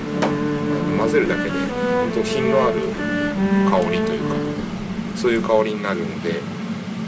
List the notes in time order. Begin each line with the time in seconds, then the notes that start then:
0.00 D3
1.27 D4
1.48 C#4
1.69 B3
2.08 A3
2.97 D4
3.34 G3
3.77 A3
4.17 D3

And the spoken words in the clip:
あの混ぜるだけで本当品のある香りというかそういう香りになるんで